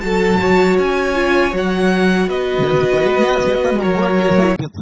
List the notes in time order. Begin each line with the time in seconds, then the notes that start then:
0.00 F#3 F#4 A4 A5
0.40 C#5
0.78 C#4 G#5
1.14 F4
1.51 F#3 F#4 F#5
2.27 B3 B4 D#5
3.78 F#3 A#4 C#5
4.39 E4